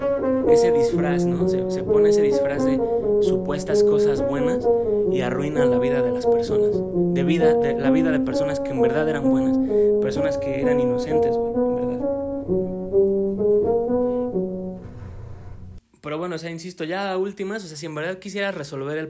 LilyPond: \new Staff \with { instrumentName = "tuba" } { \time 4/4 \tempo 4 = 130 cis'8 c'8 ais4 f4 fis4 | gis4 cis'8 c'8 ais8 gis8 fis4 | gis4 cis'8 b8 ais8 gis8 fis4 | b4. ais8 gis8 fis8 f4 |
ais4 c'4 cis'4 ais4 | c'4 gis4 cis'4 b4 | ais4 b4 cis'4 fis4 | g4 gis8 ais8 b4 fis4 | }